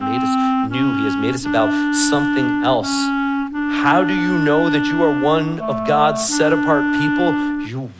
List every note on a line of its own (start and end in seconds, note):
0.00 0.68 C4
0.68 1.38 C#4
1.42 2.79 D4
2.79 3.49 C#4
3.50 5.58 D4
5.58 6.27 A3
6.28 7.67 D4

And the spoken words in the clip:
made us new. He has made us about something else. How do you know that you are one of God's set apart people? You